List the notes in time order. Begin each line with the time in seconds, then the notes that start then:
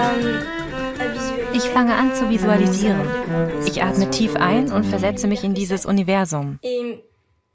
0.00 C4
0.22 D4
0.44 E4
0.71 C4
0.96 D4
1.15 C4
1.42 B3
1.87 C4
2.33 F#3
2.84 G3
3.04 B3
3.26 E3
3.52 D3
3.76 C3
4.24 D3
4.68 G2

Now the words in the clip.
Ich fange an zu visualisieren. Ich atme tief ein und versetze mich in dieses Universum.